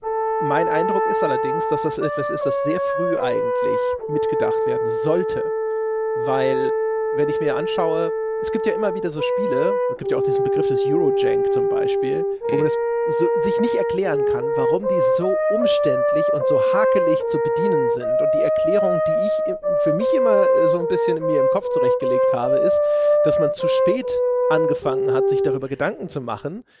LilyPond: \new Staff \with { instrumentName = "horn" } { \time 4/4 \tempo 4 = 75 a'2~ a'8 d''8 cis''4 | b'4 a'2.~ | a'2.~ a'8 b'8~ | b'8 g'2. ais'8~ |
ais'4. gis'8 ais'8 c''8 dis''8 d''8~ | d''8 c''4 ais'4 dis''4.~ | dis''8 d''8 c''4 ais'8 c''8 b'8 c''8 | d''4. c''8 b'4 g'4 | }